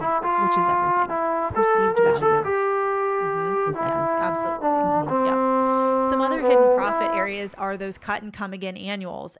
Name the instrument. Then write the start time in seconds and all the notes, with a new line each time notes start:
trombone
0.00 E4
0.22 F4
1.08 E4
1.55 A4
1.95 A#4
2.21 A4
2.44 G4
3.74 E4
4.60 D4
5.08 C4
6.40 B3
6.84 E4